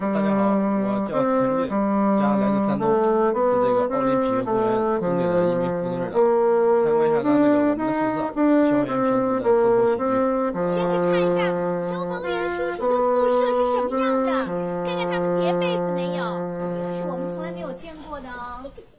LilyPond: \new Staff \with { instrumentName = "bassoon" } { \time 4/4 \tempo 4 = 108 g2 c'4 g4~ | g4 a4 b4 c'4 | a4 f2 ais4~ | ais4 d'4 dis'4 d'4 |
c'4 ais4 c'4 f4~ | f2 f'4 b4~ | b4 c'4 f2~ | f1 | }